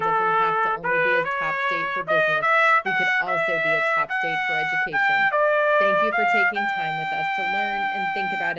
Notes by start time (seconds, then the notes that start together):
0.00 A4
0.83 B4
1.24 C#5
2.07 D#5
2.41 E5
2.84 F#5
3.27 E5
4.09 F#5
4.91 G5
5.31 D5
6.12 F5
6.54 G5